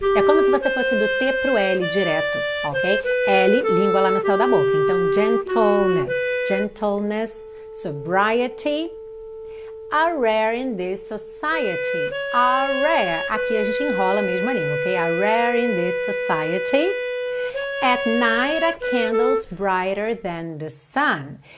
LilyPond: \new Staff \with { instrumentName = "clarinet" } { \time 4/4 \tempo 4 = 99 g'4 c''2 d''4~ | d''8 c''8 b'4 a'4 g'4~ | g'4 fis'4 b'4 a'4~ | a'1~ |
a'2. b'4 | cis''2 b'2~ | b'1~ | b'4 cis''2 b'8 a'8 | }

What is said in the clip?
É como se você fosse do T pro L direto, ok? L, língua lá no céu da boca. Então, gentleness, gentleness, sobriety. Are rare in this society. Are rare. Aqui a gente enrola a mesma língua, ok? Are rare in this society. At night a candle's brighter than the sun.